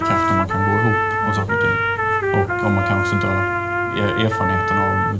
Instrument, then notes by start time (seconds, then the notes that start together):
trumpet
0.00 E4
0.49 A4
1.48 A#4
1.97 A4
2.22 G4
2.48 F4
4.29 A4